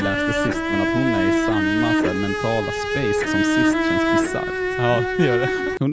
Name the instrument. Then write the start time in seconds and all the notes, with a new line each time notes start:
cello
0.00 D4
0.52 E4
1.52 D#4
2.07 G#4
3.24 D#4
3.73 E4
4.25 F#4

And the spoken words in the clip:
läste sist, men att hon är i samma så här, mentala space som sist känns bisarrt. Ja, det gör det. Hon